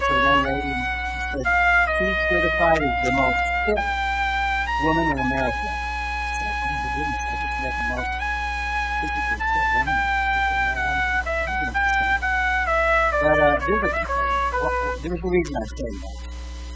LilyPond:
\new Staff \with { instrumentName = "trumpet" } { \time 4/4 \tempo 4 = 128 cis''4 fis''2 f''4 | dis''2 f''2 | g''2 ais''4 gis''4~ | gis''1~ |
gis''4 fis''8 gis''2~ gis''8 | a''4 g''2 fis''4 | e''8 fis''8 g''4 fis''4 e''4 | d''4 cis''8 d''16 e''16 cis''4 b'4 | }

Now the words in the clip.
to a young lady and said, She's certified as the most fit woman in America. I said, Oh my goodness, I just met the most physically fit woman. Man, that was interesting. But uh, there's, a, well, there's a reason I say that.